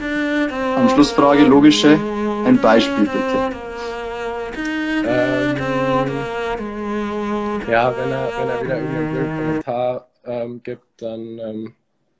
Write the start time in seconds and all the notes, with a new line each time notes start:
0.00 D4
0.49 C4
1.01 A#3
1.53 G#3
2.55 C#4
3.06 C4
3.51 A#3
4.55 D#4
5.06 D4
5.58 C4
6.07 A#3
6.58 G#3
7.63 A#3
8.65 D#3